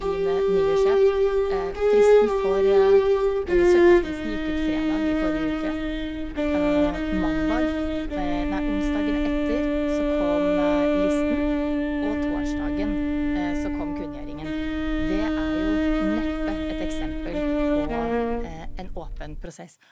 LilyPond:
\new Staff \with { instrumentName = "viola" } { \time 4/4 \tempo 4 = 104 g'2. gis'4 | g'2 f'4 dis'4~ | dis'2. d'4 | dis'2 d'2~ |
d'1~ | d'1~ | d'4 dis'2.~ | dis'2 d'4 ais4 | }